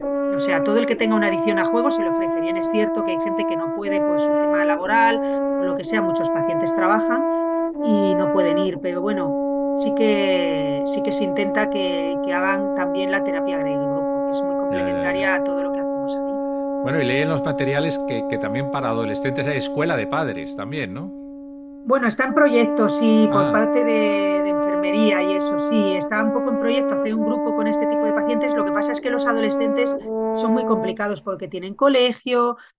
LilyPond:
\new Staff \with { instrumentName = "horn" } { \time 4/4 \tempo 4 = 62 cis'4 e'2. | d'4 cis'4 e'2 | d'4 cis'2.~ | cis'1~ |
cis'1~ | cis'2. d'4~ | d'2. cis'4 | d'2 cis'4 a4 | }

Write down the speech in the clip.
O sea, a todo el que tenga una adicción a juego se le ofrece. Bien es cierto que hay gente que no puede por su tema laboral o lo que sea, muchos pacientes trabajan y no pueden ir, pero bueno, sí que, sí que se intenta que, hagan también la terapia del grupo, que es muy complementaria a todo lo que hacemos ahí. Bueno, y leí en los materiales que, que, también para adolescentes hay escuela de padres también, ¿no? Bueno, está en proyecto, sí, por ah. parte de, enfermería y eso, sí, está un poco en proyecto hacer un grupo con este tipo de pacientes. Lo que pasa es que los adolescentes son muy complicados porque tienen colegio, ah,